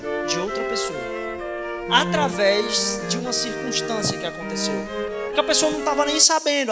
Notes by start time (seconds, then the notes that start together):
0.00 D4 F4 A4 D5
0.25 B4
0.46 C4 G4 C5 E5
0.70 A#3
0.93 A3 F4 F5
1.14 E5
1.38 A#3 D5
1.61 A#4
1.87 F3 C5
2.10 A4
2.30 A#3 A#4 D5
2.57 G#3
2.76 G3 A#3
3.00 F3 G#4
3.22 D#3 G4 D#5
4.39 G3 D#4 A#4
4.85 G#3 G#4 C5
5.07 A#3 C#5
5.31 C4 D#5 G#5
5.77 C#4 C#5 E5